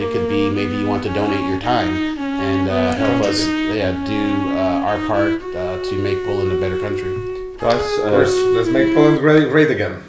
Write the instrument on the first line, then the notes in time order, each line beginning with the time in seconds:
viola
0.00 A#3
0.54 B3
1.05 C#4
1.63 D#4
2.16 C#4
2.69 B3
2.96 C#4
3.23 D#4
3.78 C#4
4.86 D#4
5.14 E4
5.40 F#4
7.59 G#4
8.11 F#4
8.64 E4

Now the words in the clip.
It could be maybe you want to donate your time and uh, help us yeah, do uh, our part uh, to make Poland a better country. Guys, Of uh, course, let's make Poland great, great again.